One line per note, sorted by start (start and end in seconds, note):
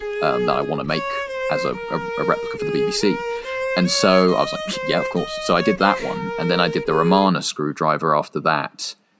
0.00 0.85 G#4
0.89 1.28 C#5
1.28 1.71 C5
1.73 2.58 A#4
2.58 2.99 G#4
2.99 3.42 A#4
3.43 3.84 C5
3.84 4.27 C#5
4.28 4.71 D#5
4.71 5.14 C5
5.16 5.56 D#5
5.56 5.77 C#5
5.79 6.00 C5
6.00 6.85 A#4
6.85 7.27 G#4